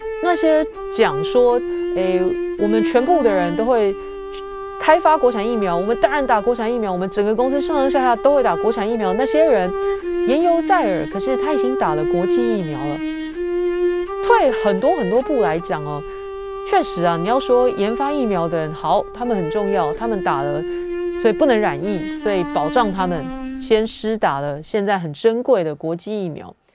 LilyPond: \new Staff \with { instrumentName = "viola" } { \time 4/4 \tempo 4 = 81 a'4 g'4 f'4. e'8 | d'4 g'2.~ | g'2 f'4 g'4 | a'4 g'8 f'8 dis'4 g'4 |
f'4 dis'4 f'4 g'8 a'8 | ais'8 gis'8 g'2.~ | g'2 a'4 f'4~ | f'4. dis'8 d'4 c'4 | }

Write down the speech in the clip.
那些讲说，哎，我们全部的人都会开发国产疫苗，我们当然打国产疫苗，我们整个公司上上下下都会打国产疫苗。那些人言犹在耳，可是他已经打了国际疫苗了。退很多很多步来讲哦，确实啊，你要说研发疫苗的人好，他们很重要，他们打了，所以不能染疫，所以保障他们先施打了现在很珍贵的国际疫苗。